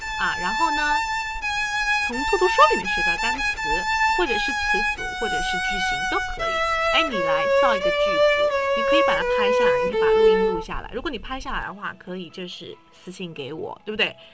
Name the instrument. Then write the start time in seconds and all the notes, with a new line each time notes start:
violin
0.00 A5
1.41 G#5
2.12 A5
2.84 G#5
3.17 A5
3.37 G#5
3.56 A5
4.25 G#5
4.97 F#5
6.39 E5
7.11 C#5
7.80 D5
8.50 C#5
9.20 B4
9.92 A4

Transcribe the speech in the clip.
啊，然后呢。从兔兔说里面学到单词，或者是词组，或者是句型都可以。哎，你来造一个句子，你可以把它拍下来，你可以把录音录下来。如果你拍下来的话，可以就是私信给我，对不对